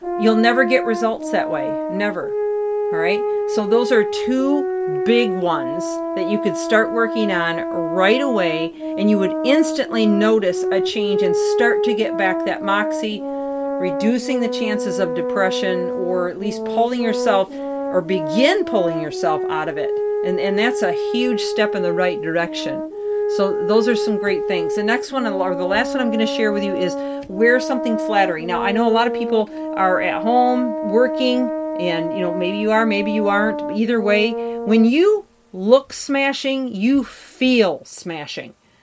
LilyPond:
\new Staff \with { instrumentName = "horn" } { \time 4/4 \tempo 4 = 55 f'4 dis'4 gis'2 | fis'4 e'2. | dis'4 e'8 fis'8 gis'4 e'8 dis'8 | cis'4 b2 a8 b8 |
cis'8 dis'8 e'8 fis'8 gis'2~ | gis'8 dis'8 gis'2 cis'4~ | cis'4 dis'4 ais4 dis'4~ | dis'2 d'4 ais4 | }